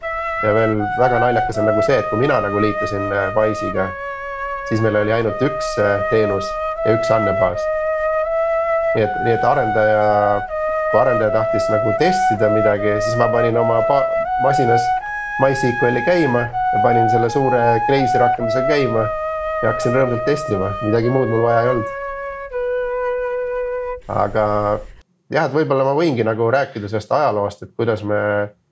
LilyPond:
\new Staff \with { instrumentName = "flute" } { \time 4/4 \tempo 4 = 80 e''4 fis''4 e''8 dis''4.~ | dis''4 cis''2 dis''4~ | dis''4 e''4 dis''4 e''4 | fis''2 dis''4 e''4 |
fis''8 e''8 dis''4 e''4 fis''4 | gis''2 fis''4 gis''4 | fis''8 e''8 dis''2. | cis''2 b'2 | }